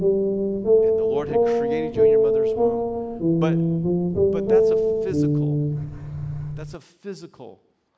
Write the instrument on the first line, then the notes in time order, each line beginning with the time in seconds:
tuba
0.00 G3
0.64 A3
1.30 A#3
1.95 A3
2.56 A#3
3.20 E3
3.83 F3
4.15 G3
4.46 A3
5.10 D3